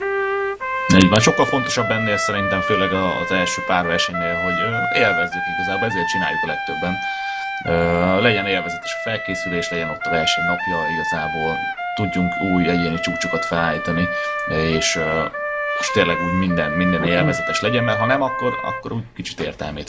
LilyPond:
\new Staff \with { instrumentName = "trumpet" } { \time 4/4 \tempo 4 = 102 g'4 c''4 d''4 e''4 | d''4 c''4. d''8 e''4 | f''4 g''4 a''4 g''4~ | g''4 f''2 e''4~ |
e''4 f''4 a''4 g''4 | f''2 e''4 d''4~ | d''4 e''4 d''4 c''4 | d''4 e''4 d''4 c''4 | }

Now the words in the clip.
Így van, sokkal fontosabb ennél szerintem, főleg az első pár versenynél, hogy élvezzük igazából, ezért csináljuk a legtöbben legyen élvezetes a felkészülés, legyen ott a verseny napja, igazából tudjunk új egyéni csúcsokat felállítani, és, és tényleg úgy minden, minden élvezetes legyen, mert ha nem, akkor, akkor úgy kicsit értelmét